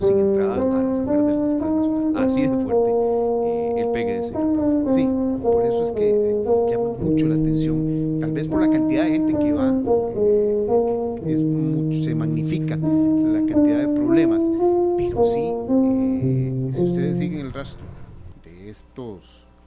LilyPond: \new Staff \with { instrumentName = "tuba" } { \time 4/4 \tempo 4 = 111 g4 c'4 d'4 dis'4 | c'4 ais2. | dis'8 d'8 c'4 ais4 gis4 | ais4 dis2~ dis8. dis'16~ |
dis'4~ dis'16 d'8 c'8 ais8 gis4 ais16~ | ais8. dis2. dis'16~ | dis'4 d'4 e'4 f'4 | ais4 c'4 c4 f4 | }